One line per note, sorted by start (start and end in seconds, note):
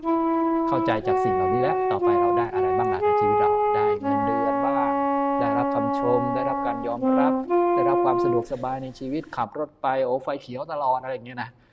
0.00 0.99 E4
1.01 1.97 F#4
1.97 2.46 F4
2.48 2.97 F#4
2.97 3.96 G#4
3.97 6.95 C#4
6.97 7.45 C4
7.45 8.44 F4